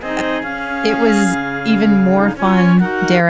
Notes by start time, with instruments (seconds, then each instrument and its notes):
0.00 cello C4, clarinet D#4 D#5, oboe G#4
0.42 cello C#4, clarinet C#4 F5
1.31 cello C#3
2.13 clarinet D#4
2.36 cello C#4, clarinet F4 G#5, oboe C#5
2.78 cello D#4, clarinet F#4 F#5, oboe A#4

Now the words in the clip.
it was even more fun, dare